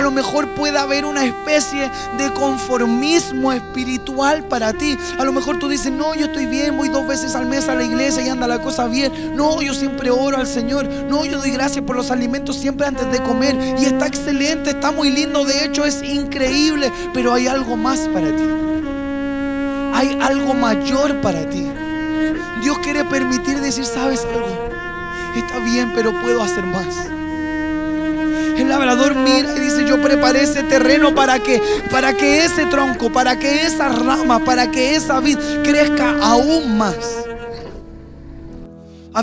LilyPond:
\new Staff \with { instrumentName = "cello" } { \time 4/4 \tempo 4 = 51 g'1 | f'4 dis'2. | cis'2. c'4 | cis'2 f'4 dis'4 |
cis'2~ cis'8 dis'8 f'4 | ais4 f'2 dis'4~ | dis'8 d'16 c'16 d'4 dis'8 gis'8 g'8 f'8 | dis'2 d'4 ais4 | }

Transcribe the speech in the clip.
lo mejor puede haber una especie de conformismo espiritual para ti. A lo mejor tú dices, no, yo estoy bien, voy dos veces al mes a la iglesia y anda la cosa bien. No, yo siempre oro al Señor. No, yo doy gracias por los alimentos siempre antes de comer. Y está excelente, está muy lindo. De hecho, es increíble. Pero hay algo más para ti hay algo mayor para ti. Dios quiere permitir decir, ¿sabes algo? Está bien, pero puedo hacer más. El labrador mira y dice, yo preparé ese terreno para que, para que ese tronco, para que esa rama, para que esa vid crezca aún más. ¿Ha